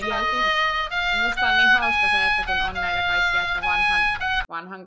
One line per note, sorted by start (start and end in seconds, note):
0.01 0.90 D#5
0.90 1.35 F5
1.36 1.81 F#5
1.81 2.46 G#5
2.46 2.69 F#5
2.74 3.62 F5
3.62 4.18 G#5
4.20 4.42 F#5